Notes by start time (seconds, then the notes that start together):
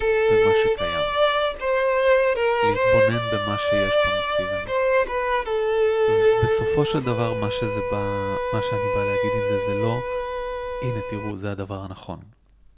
0.00 A4
0.77 D5
1.59 C5
2.35 A#4
2.74 C5
3.10 D5
4.67 C5
5.07 B4
5.45 A4
7.03 B4